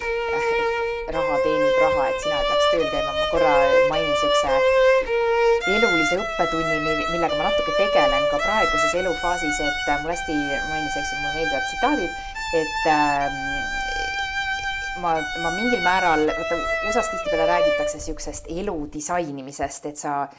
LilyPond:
\new Staff \with { instrumentName = "violin" } { \time 4/4 \tempo 4 = 107 ais'2 c''2 | d''4 dis''4 c''4 d''4 | c''4 ais'4 f''4 e''4~ | e''4 d''2 e''4 |
fis''2 g''2~ | g''2 a''4. g''8~ | g''2. fis''4~ | fis''4 e''4.~ e''16 d''4~ d''16 | }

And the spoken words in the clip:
et raha teenib raha, et sina ei peaks tööl käima, ma korra mainin niisuguse elulise õppetunni, millega ma natuke tegelen ka praeguses elufaasis, et mul hästi mainis, eks mulle meeldivad tsitaadid, et ma, ma mingil määral, vaata USA-s tihtipeale räägitakse niisugusest elu disainimisest, et sa,